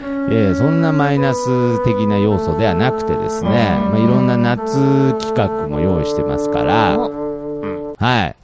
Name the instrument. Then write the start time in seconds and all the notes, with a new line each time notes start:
bassoon
0.00 C#4
1.15 B3
2.29 A3
3.42 G3
4.55 A3
5.68 D3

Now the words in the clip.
いやいやそんなマイナス的な要素ではなくてですね、うんまあ、いろんな夏企画も用意してますから、お。うん。はい。